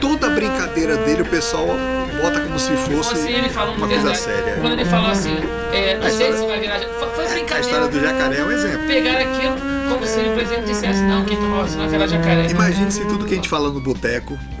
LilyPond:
\new Staff \with { instrumentName = "cello" } { \time 4/4 \tempo 4 = 144 dis'8 d'8 c'8 ais8 a4 ais4 | c'4 d'4 c'4 ais4 | c'8 ais8 gis4 ais4 dis8 f8 | g8 dis8 ais4 a2 |
ais2 b4 c'4 | d'4 dis'4 c'4 cis'4 | a4 ais8 gis8 g4 gis4 | dis4 e4 f8 g8 gis4 | }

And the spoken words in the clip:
Toda brincadeira dele o pessoal bota como se fosse, Fosse ele falando uma coisa séria. Quando ele falou assim, é, não A sei história- se vai virar. Foi, foi A brincadeira. história do jacaré é um exemplo. Pegaram aquilo como se o presidente dissesse: não, quem tomar vacina vai virar jacaré. Imagine se tudo que a gente fala no boteco